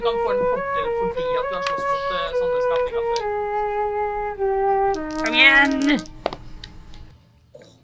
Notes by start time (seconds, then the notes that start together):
0.00 A#4
0.27 B4
0.55 C#5
0.84 A#4
1.15 B4
1.42 C#5
2.31 B4
2.91 A#4
3.20 G#4
4.37 G4
4.94 D#4